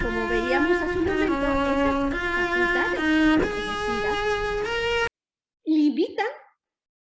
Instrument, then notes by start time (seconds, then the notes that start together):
cello
0.00 F4
1.08 D#4
1.28 C#4
2.11 F4
2.96 D#4
3.43 G#4
4.65 A#4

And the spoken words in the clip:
como veíamos hace un momento, esas facultades ejercidas limitan